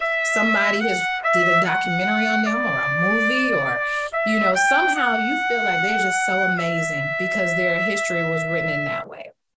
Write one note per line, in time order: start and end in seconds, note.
0.00 0.80 E5
0.80 1.21 F#5
1.23 1.64 E5
1.65 2.45 F#5
2.45 4.09 D5
4.12 4.53 E5
4.54 4.95 G5
4.95 6.58 F#5
6.58 9.04 E5